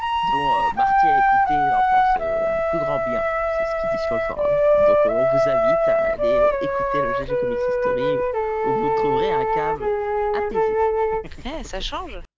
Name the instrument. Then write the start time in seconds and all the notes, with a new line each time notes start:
flute
0.00 A#5
0.76 G5
1.45 F#5
2.19 E5
4.36 D5
5.08 E5
6.18 D5
6.51 C#5
7.27 B4
8.33 A4
9.79 G#4
10.53 A4